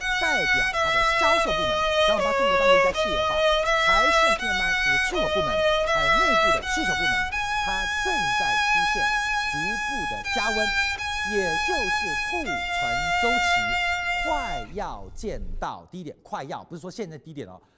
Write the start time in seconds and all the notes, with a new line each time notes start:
0.00 F#5
0.73 E5
1.46 D#5
2.19 C#5
2.94 D#5
3.65 E5
4.38 F#5
5.14 D#5
5.86 E5
6.62 F#5
7.31 G#5
10.23 G5
10.98 G#5
12.45 F5